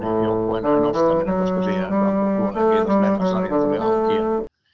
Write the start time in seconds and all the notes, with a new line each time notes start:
0.00 A2
0.62 D3
0.92 E3
1.25 F#3
1.89 G3
2.53 A3
2.86 G3
3.18 F#3
3.48 D3
3.78 A3